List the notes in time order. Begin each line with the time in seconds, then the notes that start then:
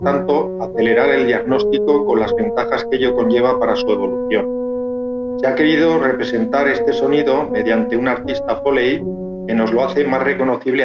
0.00 F#3
0.74 A#3
1.48 G#3
2.25 A#3
3.01 B3
6.74 A#3
7.48 B3
8.24 C#4
8.99 F#3